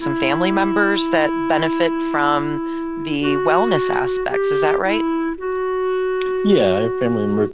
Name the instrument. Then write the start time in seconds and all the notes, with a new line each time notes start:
clarinet
0.00 E4
3.20 F#4
4.28 G4
4.82 E4
5.37 F#4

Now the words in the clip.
some family members that benefit from the wellness aspects. Is that right? Yeah, I have family members